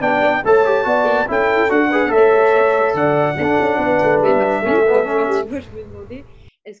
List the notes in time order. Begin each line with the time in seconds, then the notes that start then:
0.00 B3 D4 D5 G5
0.44 A3 A4 C#5 A5
0.65 G4
0.84 B3 F#4 D5
1.27 C#4 E4 A4 G5
1.69 D4 F#4 F#5
1.89 G#4 B4
2.08 A3 A4 C#5 E5
2.94 D3 D5 F#5
3.36 D4 A4
3.60 C#4
3.77 B3 B4
4.03 A3
4.22 G3 E5
4.63 A3 C#4 A4
4.87 B3
5.03 C#4
5.26 G4